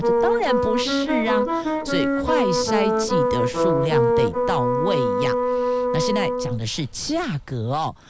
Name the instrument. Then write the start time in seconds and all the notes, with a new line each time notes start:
bassoon
0.00 A#3
0.45 B3
0.85 C#4
1.06 D#4
1.25 B3
1.45 E4
1.64 D#4
1.86 C#4
2.24 B3
2.65 A3
3.07 B3
3.53 E3
3.88 A#3
4.32 B3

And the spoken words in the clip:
这当然不是啊！所以快筛剂的数量得到位呀。那现在讲的是价格哦，